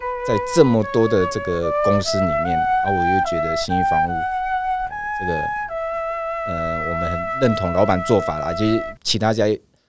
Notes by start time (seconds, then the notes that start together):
0.00 B4
0.81 C#5
1.61 D5
2.04 E5
2.44 F#5
2.85 G5
3.24 E5
3.69 G5
4.06 F#5
4.89 G#5
5.68 E5